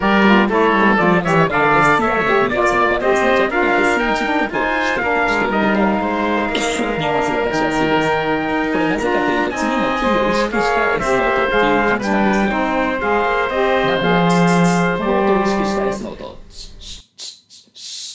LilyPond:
<<
  \new Staff \with { instrumentName = "trumpet" } { \time 4/4 \tempo 4 = 120 d''4 cis''4 d''8 e''8 f''4 | e''4 d''4 dis''4 f''4 | g''4 gis''4 f''4 dis''8 f''8~ | f''2. g''4~ |
g''4. gis''8 ais''4 gis''4~ | gis''4 f''4 e''4 f''4 | g''2 f''4 dis''4 | f''2 d''2 | }
  \new Staff \with { instrumentName = "oboe" } { \time 4/4 ais'4 a'4. cis''8 d''4 | cis''4 d''4 c''4 ais'4~ | ais'4 c''4 ais'2 | c''4 ais'2.~ |
ais'2. dis''4~ | dis''4 cis''4 c''2 | b'4 c''2.~ | c''1 | }
  \new Staff \with { instrumentName = "saxophone" } { \time 4/4 g'8 f'8 e'4 f'8 g'8 a'4~ | a'8 g'8 f'4 g'4 f'4 | dis'8 d'8 dis'4 d'4 dis'4~ | dis'2 d'4 dis'4~ |
dis'2 f'4 dis'4 | c''4 gis'4 g'4 gis'4 | d'4 dis'4 gis'4 g'4 | gis'2 g'2 | }
  \new Staff \with { instrumentName = "cello" } { \time 4/4 g4 a8 g8 f8 e8 d4 | a4 ais4 c'4 d'4 | dis'4 f'4 ais8 gis8 g4 | gis4 ais8 gis8 ais4 dis4~ |
dis4 dis'4 d'4 c'4 | gis4 ais4 c'8 ais8 gis4 | g4 c'4 gis8 ais8 c'4 | f2 g2 | }
>>